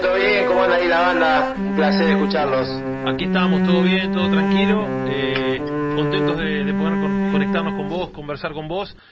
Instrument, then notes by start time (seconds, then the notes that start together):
cello
0.00 B3
0.80 C4
1.55 G3
2.40 C3
3.19 F#3
3.99 G3
4.78 C3
5.58 D3
6.39 G3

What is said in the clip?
¿Todo bien? ¿Cómo anda ahí la banda? Un placer escucharlos. Aquí estamos, todo bien, todo tranquilo. Eh, contentos de, de poder con- conectarnos con vos, conversar con vos